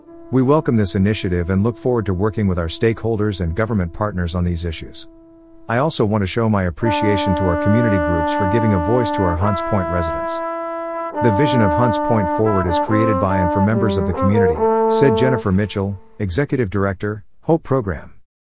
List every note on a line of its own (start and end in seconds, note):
0.00 6.81 E4
6.81 9.39 D4
9.44 11.14 E4
11.14 12.42 D4
12.45 12.66 E4
12.66 12.88 D4
12.89 13.27 C4
13.27 13.69 D4
13.69 14.12 G3
14.15 14.32 C4
14.32 14.53 A#3
14.57 15.43 A3